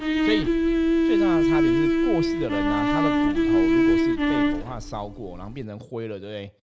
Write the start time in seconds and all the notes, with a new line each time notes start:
0.00 D#4
0.45 E4
2.49 D4
3.35 E4
4.17 D4